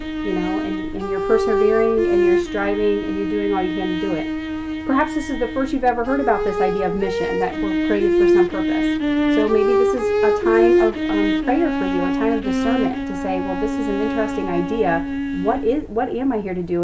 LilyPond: \new Staff \with { instrumentName = "viola" } { \time 4/4 \tempo 4 = 122 dis'2 g'2 | f'4 dis'2.~ | dis'1~ | dis'16 gis'2 ais'4 dis'8.~ |
dis'16 f'4 dis'4 d'4 g'8.~ | g'16 gis'4 f'4 dis'4 cis'8.~ | cis'4~ cis'16 c'4 cis'4.~ cis'16~ | cis'1 | }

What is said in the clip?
you know and, and you're persevering and you're striving and you're doing all you can to do it. Perhaps this is the first you've ever heard about this idea of mission that we're created for some purpose. So maybe this is a time of um, prayer for you a time of discernment to say well this is an interesting idea. What is what am i here to do?